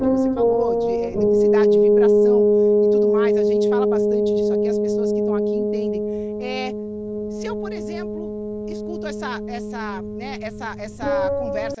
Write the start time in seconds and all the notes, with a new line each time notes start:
0.00 C4
0.36 A#3
1.15 G#3
11.01 C#4